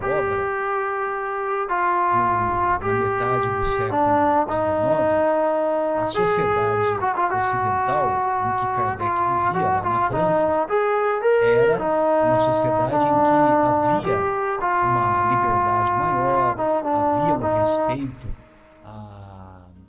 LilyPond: \new Staff \with { instrumentName = "trombone" } { \time 4/4 \tempo 4 = 107 g'2. f'4~ | f'4 g'2 d'4 | dis'2. gis'4~ | gis'8 fis'16 f'16 fis'2. |
f'4 fis'8 f'8 dis'4 gis'4 | ais'4 dis'2 d'4~ | d'4 g'4 f'2~ | f'4. dis'8 d'4 dis'4 | }